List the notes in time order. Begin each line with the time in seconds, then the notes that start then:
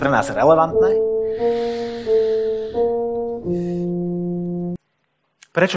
0.00 C#4
0.72 A3
1.38 A#3
2.04 A3
2.73 A#3
3.44 F3